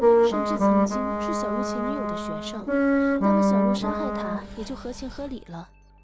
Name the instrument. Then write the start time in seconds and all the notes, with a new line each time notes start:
bassoon
0.00 A#3
0.30 G#3
0.58 G3
0.89 G#3
2.66 C#4
3.20 G3
3.81 G#3